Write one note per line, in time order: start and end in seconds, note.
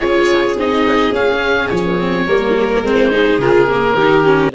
0.00 0.58 C#4
0.00 0.57 F4
0.00 2.25 G#4
0.00 0.55 C#5
0.58 1.11 C4
0.58 1.12 D#4
0.58 1.14 D#5
1.11 1.68 C#4
1.11 1.97 C#4
1.11 1.69 F5
1.69 2.26 F3
1.69 2.82 C#5
1.98 2.27 C4
2.26 2.81 G3
2.26 2.84 A#3
2.26 3.10 A#4
2.81 3.38 G#3
2.81 3.10 C4
2.81 3.40 C5
3.10 3.39 D#4
3.10 3.95 G#4
3.38 3.93 C#3
3.38 3.68 F4
3.38 4.49 A#4
3.68 3.96 A#3
3.93 4.49 D#3
3.93 4.49 G4
4.00 4.24 D#4
4.24 4.49 C#4